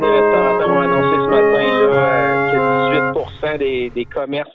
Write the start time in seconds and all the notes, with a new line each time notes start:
0.00 G#3 D#4 G#4 C5
0.31 F#3
0.60 F3 C#4 C#5
0.95 C#3
1.27 G#3 D#5
1.60 C4
1.91 C#3 C#4 F5
2.53 C4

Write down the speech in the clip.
des restaurateurs a annoncé ce matin là, que 18 des, des commerces